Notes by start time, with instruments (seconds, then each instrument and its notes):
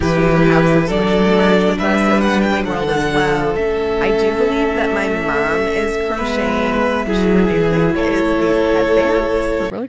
0.00 cello E3, viola E4, violin G4 B4
0.86 cello F#3, viola D4, violin A4 D5
1.78 cello G3, violin B4 E5
2.21 violin F#5
2.40 violin G5
2.64 cello D3, violin A4 F#5
3.55 cello A3, viola C#4, violin E5
6.17 cello G#3, viola B3, violin B4
7.06 cello F#3, viola E4, violin G#4
7.50 cello E3
7.95 cello A3, violin A4 C#5